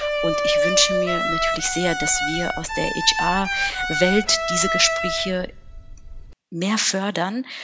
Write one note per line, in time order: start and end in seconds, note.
0.00 1.06 D5
1.06 1.58 E5
1.58 2.64 F#5
2.68 3.44 A5
3.44 3.70 G5
3.72 4.26 F#5
4.27 5.33 E5